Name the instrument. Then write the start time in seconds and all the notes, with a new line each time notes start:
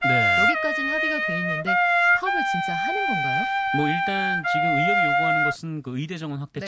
trumpet
0.02 F5
0.53 D#5
1.65 F5
2.25 G5
4.43 F5